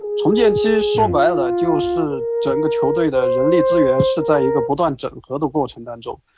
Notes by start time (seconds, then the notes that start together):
0.00 G#4
1.03 F4
2.09 A#4
3.12 C5
4.16 A#4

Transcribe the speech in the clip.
重建期说白了就是整个球队的人力资源是在一个不断整合的过程当中。